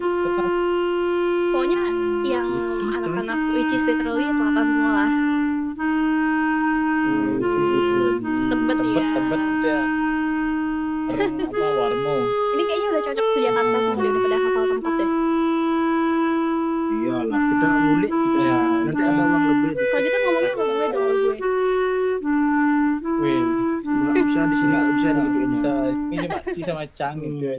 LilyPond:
\new Staff \with { instrumentName = "clarinet" } { \time 4/4 \tempo 4 = 73 f'1 | dis'4 d'2 dis'4~ | dis'4 f'4 dis'2~ | dis'2 gis'2 |
a'4 fis'4 e'2~ | e'4 d'4 e'4 d'4 | b'4 a'8 g'8 fis'4 d'4 | e'4 d'2. | }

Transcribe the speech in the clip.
Itu kan. Pokoknya Hmm. yang Citos, anak-anak which is literally selatan semua lah. Oh, which is literally. Tebet. tebet ya. tebet gitu ya. Warung apa warmo. Ini kayaknya udah cocok ke Jakarta Hmm. semua deh udah pada hafal tempat deh. Iyalah, kita ngulik kita. Ya, Nanti kita- ada uang lebih di Kalau gitu ngomongnya lo gue dong lo gue. Wih. nggak bisa di sini nggak bisa digituin ya. Bisa. Ini cuma si sama Cang gitu Hmm.